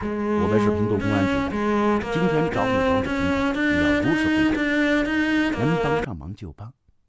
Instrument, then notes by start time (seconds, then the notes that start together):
cello
0.01 G#3
1.00 C#4
1.51 G#3
2.02 A#3
2.53 C4
3.05 C#4
3.54 D4
4.03 D#4
4.55 D4
5.05 D#4
5.53 A#3